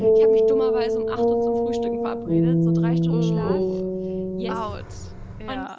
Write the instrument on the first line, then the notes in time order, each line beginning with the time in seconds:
tuba
0.00 A3
1.15 A#3
2.27 E3
3.46 F#3